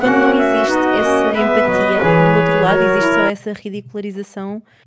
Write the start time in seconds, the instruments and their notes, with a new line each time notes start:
0.00 double bass A#3, saxophone C#4, trumpet F#4, clarinet F#5
0.37 clarinet E5
0.65 double bass B3, saxophone D#4
0.72 clarinet D#5
1.00 double bass A#3, saxophone C#4
1.32 double bass G#3, saxophone B3, trumpet B4, clarinet E5
1.66 double bass F#3, clarinet D#5
2.00 double bass E3, saxophone G#4, clarinet C#5
2.66 double bass F#3, saxophone F#4, trumpet A#4
2.98 saxophone E4